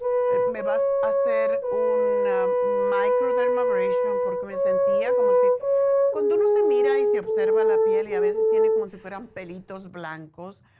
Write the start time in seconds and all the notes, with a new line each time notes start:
0.00 B4
0.55 C#5
1.62 B4
4.50 C#5
5.04 B4
5.60 C#5
6.12 G#4
7.24 A4
8.07 G#4
8.34 A4